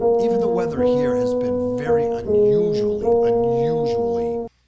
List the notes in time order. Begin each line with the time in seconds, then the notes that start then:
0.00 A#3
0.76 B3
1.86 A#3
2.26 G#3
3.02 A#3